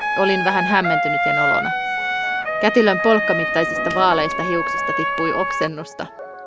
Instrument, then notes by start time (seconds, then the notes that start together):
trumpet
0.00 G#5
0.83 F5
1.63 F#5
2.44 D#5
4.08 C#5